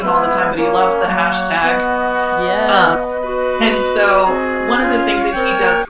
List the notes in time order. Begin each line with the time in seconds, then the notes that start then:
0.00 G#3 B3 E4 B4
0.56 A#3 C#4 C#5
1.07 F#3 F#4
1.60 B3 D#5
3.21 F#4 B4
4.24 C4 G#4
4.78 C#4 F4 F5
5.19 C#5
5.32 C4 A#4 G5
5.57 A#3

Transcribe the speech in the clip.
him all the time, but he loves the hashtags. Yes. Um, and so one of the things that he does